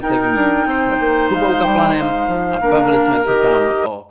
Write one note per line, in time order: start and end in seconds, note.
0.00 0.33 D#4
0.00 2.60 D#4
0.00 0.67 A#4
0.00 1.29 G5
0.34 0.66 D4
0.66 0.98 C4
0.66 2.61 C5
1.00 1.30 A#3
1.30 1.63 G#3
1.30 1.63 F5
1.63 1.96 G3
1.63 1.95 G5
1.96 2.28 G#3
1.96 3.26 F5
2.28 2.60 F3
2.60 3.25 A#3
2.60 3.24 D4
2.60 3.86 A#4
3.24 3.86 D#3
3.24 3.86 G4
3.24 3.86 D#5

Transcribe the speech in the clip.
se v ní s Kubou Kaplanem a bavili jsme se tam o